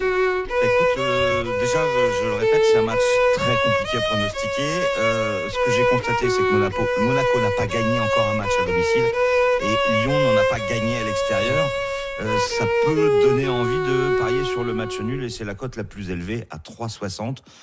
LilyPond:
\new Staff \with { instrumentName = "violin" } { \time 4/4 \tempo 4 = 125 fis'4 b'4 cis''4 b'4~ | b'4 a'4 b'4 cis''4 | dis''4 cis''2~ cis''8 b'8~ | b'8 ais'8 fis'4 b'2 |
cis''4. b'8 ais'4 b'4 | cis''4 c''4 cis''2~ | cis''4. b'8 ais'4 gis'4 | fis'1 | }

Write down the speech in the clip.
écoute, euh, déjà, euh, je le répète, c'est un match très compliqué à pronostiquer. Euh, ce que j'ai constaté, c'est que Monaco, Monaco n'a pas gagné encore un match à domicile et Lyon n'en a pas gagné à l'extérieur. Euh, ça peut donner envie de parier sur le match nul et c'est la cote la plus élevée à 3,60.